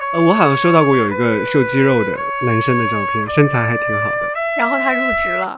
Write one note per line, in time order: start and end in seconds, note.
0.00 1.09 C#5
1.10 2.16 B4
2.16 3.25 C#5
3.26 4.34 D5
4.34 5.43 E5